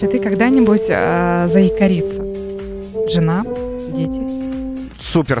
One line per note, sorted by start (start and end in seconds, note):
0.00 0.48 G3
0.48 0.96 A3
0.96 1.45 A#3
1.47 1.94 A3
1.94 2.92 G3
2.92 3.42 A3
3.44 3.91 B3
3.91 4.88 C4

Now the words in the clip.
ли ты когда-нибудь э, заикариться? Жена, дети? Супер